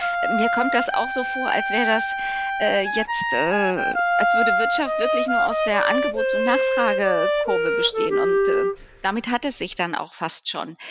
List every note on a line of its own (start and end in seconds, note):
0.00 0.88 F5
0.89 2.83 G5
2.83 3.05 G#5
3.06 3.50 A#5
3.50 3.72 G#5
3.76 3.94 G5
3.94 4.81 F5
4.84 5.27 D#5
5.27 5.48 F5
5.48 5.70 D#5
5.70 6.14 D5
6.14 7.02 C5
7.02 7.45 D5
7.45 7.89 A#4
7.92 8.09 A4
8.09 8.75 G4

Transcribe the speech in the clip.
mir kommt das auch so vor, als wäre das äh, jetzt, äh, als würde Wirtschaft wirklich nur aus der Angebots- und Nachfragekurve bestehen und äh, damit hat es sich dann auch fast schon.